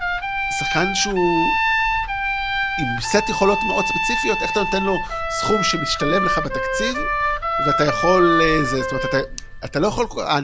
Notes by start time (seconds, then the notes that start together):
0.00 F5
0.21 G5
1.15 A5
2.07 G5
3.02 A5
5.09 E5
5.99 D5
6.49 C5
6.93 D5
7.41 E5
7.86 D5
8.78 C5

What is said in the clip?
שחקן שהוא עם סט יכולות מאוד ספציפיות, איך אתה נותן לו סכום שמשתלב לך בתקציב, ואתה יכול, אה, זה, זאת אומרת, אתה, אתה לא יכול,